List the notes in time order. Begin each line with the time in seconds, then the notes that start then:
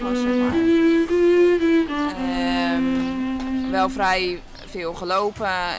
0.00 B3
0.52 E4
1.09 F4
1.59 E4
1.88 D4
2.15 C4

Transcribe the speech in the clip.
was, zeg maar. Ehm, wel vrij veel gelopen